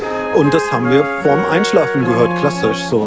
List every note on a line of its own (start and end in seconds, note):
0.00 0.42 C4
0.00 0.41 D#4
0.00 0.41 G#4
0.00 0.82 G#5
0.42 0.82 G#3
0.42 1.23 G#4
0.42 0.81 C5
0.81 1.18 C#4
0.81 2.93 C#5
0.81 1.23 F5
1.18 1.99 F#3
1.18 2.04 A#4
1.18 2.01 F#5
2.01 2.93 F3
2.01 2.53 F4
2.01 2.92 G#5
2.53 2.93 C#4